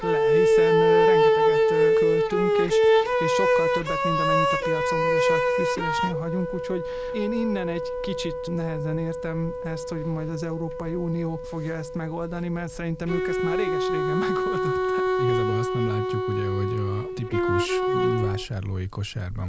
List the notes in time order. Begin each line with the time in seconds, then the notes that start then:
0.00 A4
2.30 G#4
2.69 A4
3.05 B4
3.85 C#5
4.62 B4
5.78 A#4
6.12 B4
13.07 F#4
17.31 F4
17.67 F#4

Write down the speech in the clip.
le, hiszen rengeteget költünk, és, és sokkal többet, mint amennyit a piacon vagy a sarki fűszeresnél hagyunk, úgyhogy én innen egy kicsit nehezen értem ezt, hogy majd az Európai Unió fogja ezt megoldani, mert szerintem ők ezt már réges-régen megoldották. Igazából azt nem látjuk ugye, hogy a tipikus vásárlói kosárban